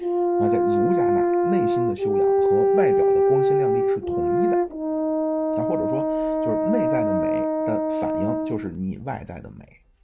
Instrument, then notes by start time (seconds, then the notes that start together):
horn
0.00 F4
1.98 G4
4.01 F4
4.70 D#4